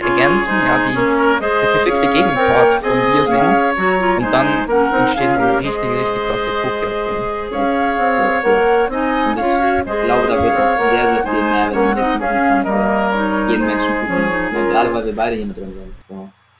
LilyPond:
<<
  \new Staff \with { instrumentName = "flute" } { \time 4/4 \tempo 4 = 128 cis''4 c''4 cis''4 dis''4 | f''4 g''4 gis''4 f''4 | ais''4 gis''4 fis''4 f''4 | dis''1 |
f''2 fis''4 gis''4 | f''4 dis''4 f''4 fis''4 | gis''4 fis''4 f''4 dis''4 | cis''4 c''4 cis''4 ais'4 | }
  \new Staff \with { instrumentName = "oboe" } { \time 4/4 gis'2~ gis'8 ais'8 c''4 | cis''2 dis''4 cis''4~ | cis''4 c''4 ais'4 gis'8 ais'8 | c''1 |
cis''2. dis''4 | cis''4 c''4 cis''2 | c''4 cis''8 dis''8 gis'4 ais'4~ | ais'4 gis'2. | }
  \new Staff \with { instrumentName = "clarinet" } { \time 4/4 f'4 dis'4 cis'4 gis'4~ | gis'4 ais'4 gis'2 | fis'8 f'8 dis'4 cis'8 dis'8 f'8 g'8 | gis'1~ |
gis'2 ais'4 dis'4 | f'8 fis'8 gis'2 ais'4 | dis'4 cis'8 dis'8 cis'4 ais4 | dis'2 cis'8 dis'8 f'4 | }
  \new Staff \with { instrumentName = "bassoon" } { \time 4/4 cis4 gis4 ais4 gis4 | cis'4 c'8 ais8 c'4 cis'4 | fis4 gis4 ais8 c'8 cis'4 | gis1 |
cis'4 c'4 ais4 c'4 | cis'4 gis4 cis'8 c'8 ais4 | gis4 ais8 c'8 cis'4 g4~ | g4 gis4 f4 cis4 | }
>>